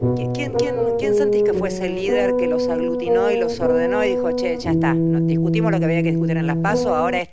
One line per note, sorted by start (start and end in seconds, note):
0.01 0.52 B2
0.53 0.76 B3
0.76 1.01 A#3
1.01 1.52 G#3
1.53 2.04 F#3
2.07 3.05 B3
3.05 3.57 A#3
3.61 4.64 B3
4.64 6.68 E3
6.68 7.19 B3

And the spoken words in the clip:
¿Quién, quién, ¿Quién sentís que fuese el líder que los aglutinó y los ordenó y dijo, che, ya está, discutimos lo que había que discutir en las PASO, ahora es